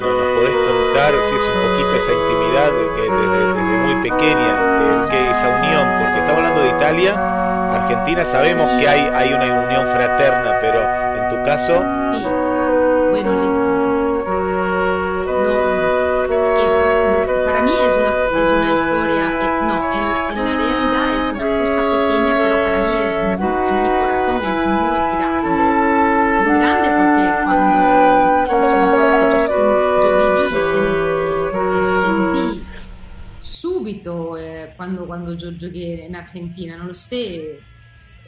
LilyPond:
<<
  \new Staff \with { instrumentName = "flute" } { \time 4/4 \tempo 4 = 59 dis''2 cis''2 | dis''2 cis''2 | dis''1 | cis''8 b'8 cis''2 dis''4 |
e''4 dis''4 gis''2~ | gis''4 e''2 fis''4 | gis''4 a''4 fis''4 g''4 | fis''8 e''8 d''4 cis''2 | }
  \new Staff \with { instrumentName = "oboe" } { \time 4/4 b'2. ais'8 gis'8 | fis'4 gis'2 fis'4~ | fis'1~ | fis'2 ais'4 b'4 |
cis''4 b'2~ b'8 cis''8 | dis''4 cis''2 b'4~ | b'4 a'2 b'4 | cis''4 b'2 ais'4 | }
  \new Staff \with { instrumentName = "clarinet" } { \time 4/4 fis'4 gis'2 fis'8 e'8 | dis'8 cis'8 b2 ais4 | b2.~ b8 cis'8 | dis'4 cis'4 fis'2~ |
fis'2 e'2 | dis'4 gis'4 a'4 fis'4 | e'2 d'2 | cis'4 fis'4 g'4 fis'8 e'8 | }
  \new Staff \with { instrumentName = "bassoon" } { \time 4/4 b8 ais8 gis8 fis8 e4 fis4 | b8 ais8 gis8 fis8 e4 fis4 | b,1 | b4 ais4 fis4 b4 |
ais4 b4 e4 e'4 | c'4 cis'2 dis'4 | e'4 cis'4 d'4 b4 | ais4 b4 e4 fis4 | }
>>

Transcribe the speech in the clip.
¿No? ¿Nos podés contar si es un poquito esa intimidad de que desde, desde muy pequeña, eh, que esa unión? Porque estamos hablando de Italia, Argentina sabemos Sí. que hay, hay una unión fraterna, pero en tu caso, sí. Bueno, le- no, es, no, para mí es una, es una historia, eh, no, en la, en la realidad es una cosa pequeña, pero para mí es, en mi corazón es muy grande. Muy grande porque cuando es una cosa que yo, yo viví y sentí subito eh, cuando, cuando yo llegué en Argentina, no lo sé,